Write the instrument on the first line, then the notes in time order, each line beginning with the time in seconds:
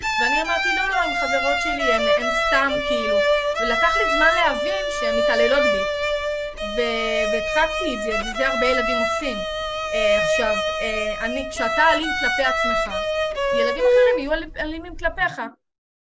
violin
0.01 A5
0.44 G5
0.91 F5
1.79 E5
1.98 D5
2.20 E5
2.68 D5
3.54 E5
4.42 D5
6.57 D#5
8.10 E5
8.22 F#5
8.34 E5
9.22 D#5
11.56 E5
12.02 F#5
12.43 E5
12.89 D#5
13.35 C#5
13.78 B4